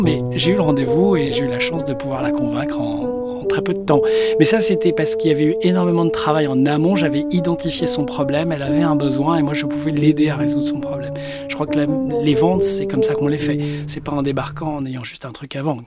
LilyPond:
\new Staff \with { instrumentName = "tuba" } { \time 4/4 \tempo 4 = 139 b,4 b4 ais4 b4 | cis'4 d'2 b4 | g4 a2.~ | a1 |
d'4 cis'4 b4 cis'4 | d'2. d4 | d'4 cis'2 d'8 c'8 | ais8 a8 g4 a4 d4 | }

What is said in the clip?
Mais j'ai eu le rendez-vous et j'ai eu la chance de pouvoir la convaincre en, très peu de temps. Mais ça, c'était parce qu'il y avait eu énormément de travail en amont. J'avais identifié son problème. Elle avait un besoin et moi, je pouvais l'aider à résoudre son problème. Je crois que les ventes, c'est comme ça qu'on les fait. C'est pas en débarquant, en ayant juste un truc vendre.